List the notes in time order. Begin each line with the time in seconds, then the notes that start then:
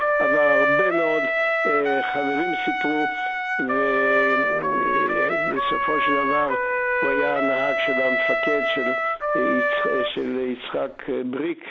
0.00 D5
0.90 E5
1.84 F#5
3.68 D5
4.62 C#5
5.08 D5
5.29 E5
5.55 C#5
6.48 B4
7.35 E5
9.20 D5